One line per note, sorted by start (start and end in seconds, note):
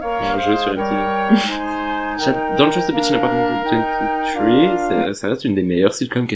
0.00 0.39 A#3
0.00 0.38 A#4
0.00 0.37 C#5
0.00 0.72 F5
0.37 0.76 G#3
0.37 0.73 G#4
0.37 0.73 C5
0.73 1.47 G3
0.73 1.43 A#4
0.73 1.48 C#5
0.73 1.46 G5
1.43 2.19 G#3
1.43 2.87 D#4
1.43 2.17 C5
1.43 2.18 G#5
2.17 2.91 D#3
2.17 5.06 A#4
2.17 2.90 G5
2.92 3.62 A#3
2.92 3.64 D4
2.92 3.64 F5
3.62 4.33 D#4
3.62 4.34 D#4
3.62 4.35 G5
4.33 5.05 D4
4.33 5.06 F4
4.33 5.07 F5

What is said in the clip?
Un jeu sur MTV. Don't Trust the Bitch in Apartment 23, c'est- ça reste une des meilleures sitcoms qui